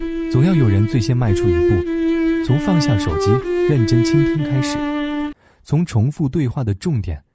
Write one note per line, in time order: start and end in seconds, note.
0.00 1.22 E4
1.27 1.85 F4
1.85 2.48 E4
2.48 3.10 D4
3.10 3.41 G4
3.43 3.74 F4
3.76 4.38 E4
4.38 5.32 D4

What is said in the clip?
总要有人最先迈出一步，从放下手机、认真倾听开始，从重复对话的重点。